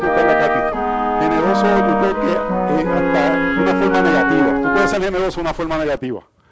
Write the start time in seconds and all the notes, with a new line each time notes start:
0.00 D#3 A#3 G4 D#5
0.72 G#3 B3 D#4 G#4
1.40 G3 A#3 A#4
2.10 G#3 B4
2.47 F#3 B3
2.83 F3 C#4 G#4
3.54 F#3 A#4
3.88 F#4
4.25 C#3 G#4
4.62 F4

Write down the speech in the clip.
preguntarle a Katy. Generoso, yo creo que eh, hasta de una forma negativa. Tú puedes ser generoso de una forma negativa.